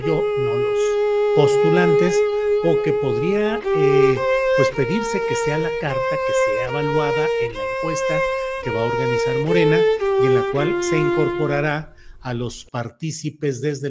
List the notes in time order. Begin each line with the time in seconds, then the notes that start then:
0.00 G#4
3.64 G4
4.16 C5
4.73 A#4
5.88 C5
6.67 A#4
7.54 C5
8.63 A#4
9.47 A4
9.99 G4
10.57 F4